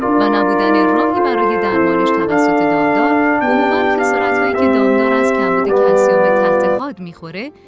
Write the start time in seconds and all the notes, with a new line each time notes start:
0.00 D4 F4 A#4 D5
0.58 D#4
1.14 F4 A4 C5
1.71 C4 E4
2.26 D4 F5
3.40 B3 G4 G5
3.99 F5
4.54 C4 E5
5.63 G3 B3 D5
6.26 F4